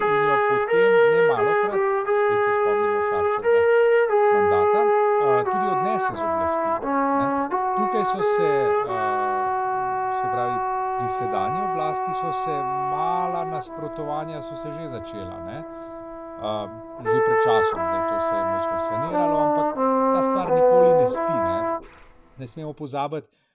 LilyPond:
\new Staff \with { instrumentName = "trombone" } { \time 4/4 \tempo 4 = 88 gis'4 ais'4 gis'8 g'8 gis'4~ | gis'4 ais'4 gis'2 | fis'4 e'4 cis'4 fis'4 | gis'4 fis'2.~ |
fis'1 | e'1~ | e'4 a'4 e'2 | d'4 c'4 b4 e'4 | }